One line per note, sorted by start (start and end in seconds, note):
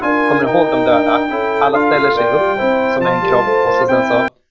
0.00 0.41 D4
0.00 0.42 F4
0.00 1.30 A#4
0.00 0.45 G#5
0.41 0.84 D#4
0.41 1.28 D#4
0.41 1.73 G5
0.88 1.30 D4
1.30 1.72 C#4
1.30 1.72 E4
1.30 2.15 A4
1.72 1.93 D4
1.72 2.57 F4
1.72 2.16 F5
1.96 2.14 A3
2.14 2.35 A#3
2.14 2.56 D5
2.14 3.01 G5
2.38 2.59 G3
2.56 2.98 C4
2.56 3.00 E4
2.56 3.20 C5
2.98 3.19 F3
2.98 3.89 F4
2.98 3.86 A5
3.21 3.42 G3
3.21 3.43 A#4
3.43 3.63 A3
3.43 4.08 C5
3.63 3.85 A#3
3.87 4.28 C4
3.87 4.28 E4
3.87 4.28 G5
4.11 4.28 A#4